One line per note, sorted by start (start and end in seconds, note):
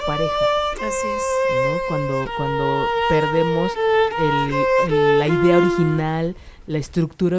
0.00 0.75 D5
0.78 2.25 C5
2.25 3.74 A#4
3.74 4.11 A4
4.11 4.48 A#4
4.51 4.88 C5
4.89 5.26 A4
5.27 6.02 F4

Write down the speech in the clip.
pareja. Así es. ¿No? Cuando, cuando perdemos el, la idea original, la estructura